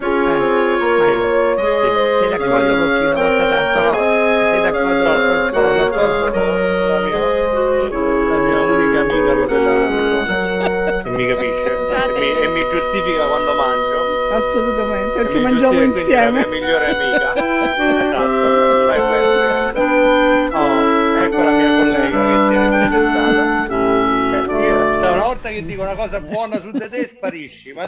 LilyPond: <<
  \new Staff \with { instrumentName = "oboe" } { \time 4/4 \tempo 4 = 76 cis''2 dis''4 f''4 | g''4 gis''4 f''4 fis''8 f''8 | dis''2 cis''2 | fis''2 dis''2~ |
dis''1~ | dis''4 fis''4 g''4 e''4 | fis''4 g''4 e''4 fis''4 | e''8 fis''16 g''16 fis''4 e''4 d''4 | }
  \new Staff \with { instrumentName = "horn" } { \time 4/4 gis'4 ais'8 cis''4 c''8 cis''4~ | cis''4 dis''4 cis''2~ | cis''4 c''4 gis'2 | fis'8 gis'8 ais'4 b'2~ |
b'1~ | b'2. c''4~ | c''4 b'4 a'2 | b'4 a'4 g'8 fis'4. | }
  \new Staff \with { instrumentName = "clarinet" } { \time 4/4 f'2 gis'2 | ais'4 gis'2 fis'8 gis'8 | ais'4 gis'8 fis'8 e'4. dis'8 | cis'4 fis'2.~ |
fis'1~ | fis'2 e'8 fis'8 g'4 | a'4 d'4 e'4 d'8. cis'16 | d'2 cis'4 a4 | }
  \new Staff \with { instrumentName = "bassoon" } { \time 4/4 cis'8 c'8 ais4 gis4 cis'4 | c'8 ais8 c'4 cis'8 c'8 ais8 gis8 | fis4 gis4 cis4 cis'8 b8 | ais8 gis8 fis4 b2~ |
b1~ | b2 e'8 d'8 c'4 | a4 b4 cis'4 d'4 | g4 a4 a,4 d4 | }
>>